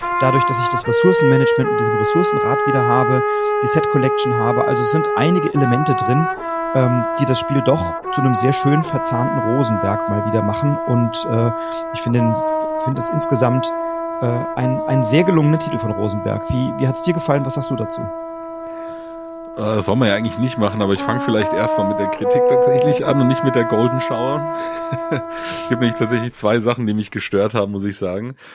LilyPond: \new Staff \with { instrumentName = "trombone" } { \time 4/4 \tempo 4 = 73 f'4 ais'4 gis'2~ | gis'2~ gis'8. fis'4 e'16~ | e'4.~ e'16 fis'4 e'4~ e'16~ | e'2~ e'8. dis'4 e'16~ |
e'4.~ e'16 dis'4 e'4~ e'16~ | e'1~ | e'4. cis'8 dis'4 b4 | e'1 | }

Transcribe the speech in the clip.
dadurch, dass ich das Ressourcenmanagement mit diesem Ressourcenrad wieder habe, die Set Collection habe. Also es sind einige Elemente drin, ähm, die das Spiel doch zu einem sehr schön verzahnten Rosenberg mal wieder machen. Und äh, ich finde finde es insgesamt äh, ein, ein sehr gelungener Titel von Rosenberg. Wie, wie hat es dir gefallen? Was sagst du dazu? Äh, das soll man ja eigentlich nicht machen, aber ich fange vielleicht erstmal mit der Kritik tatsächlich an und nicht mit der Golden Shower. es gibt nämlich tatsächlich zwei Sachen, die mich gestört haben, muss ich sagen.